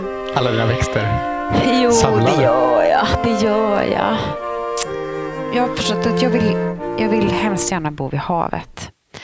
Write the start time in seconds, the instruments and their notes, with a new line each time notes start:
0.00 cello C4, trombone G4, viola C5, flute D#5
0.96 cello D4, trombone F4, flute F5
1.49 viola A#4
1.93 trombone D#4, cello D#4, flute G5
2.89 cello A3, trombone C4, viola C5, flute F5
3.40 flute D#5
3.87 cello A#3, trombone D4, flute D5
4.36 trombone F4, viola A#4
4.83 cello D#3, trombone G4, flute C5
5.33 trombone C4
5.80 cello F3, trombone F4, viola A4
6.28 trombone D#4
6.76 cello A#2, trombone D4, viola F4, flute A#4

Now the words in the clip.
alla dina växter Jo, samlade? det gör jag. Det gör jag. Jag har förstått att jag vill, jag vill hemskt gärna bo vid havet.